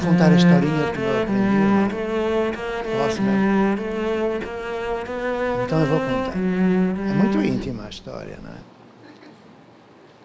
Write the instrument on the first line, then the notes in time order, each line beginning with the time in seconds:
cello
0.00 F3
0.63 A#3
0.95 A3
1.27 G3
1.90 A3
2.54 A#3
2.84 A3
3.17 G3
3.77 A3
4.44 A#3
5.06 B3
5.69 C4
6.33 F#3
6.94 G3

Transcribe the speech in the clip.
contar a historinha de como eu aprendi ou não? Posso mesmo? Então eu vou contar. É muito íntima a história, não é?